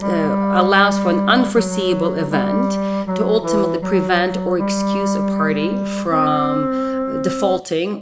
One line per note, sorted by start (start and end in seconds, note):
0.00 1.52 G3
1.54 2.30 F#3
2.30 3.06 G3
3.06 3.41 F#3
3.41 3.79 E3
3.81 4.57 F#3
4.57 6.08 G3
6.08 7.60 C4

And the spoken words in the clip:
uh, allows for an unforeseeable event to ultimately prevent or excuse a party from uh, defaulting